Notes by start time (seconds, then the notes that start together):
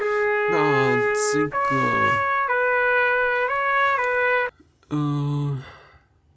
0.00 G#4
1.52 C#5
2.48 B4
3.48 C#5
3.97 B4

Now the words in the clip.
那这个，嗯，